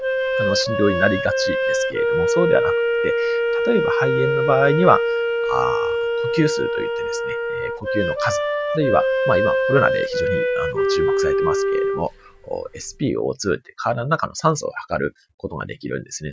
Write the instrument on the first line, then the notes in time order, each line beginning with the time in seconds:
clarinet
0.00 C5
0.64 C#5
1.27 C5
1.93 A#4
7.83 C5
8.15 D5
8.79 C5
10.09 B4
10.74 G4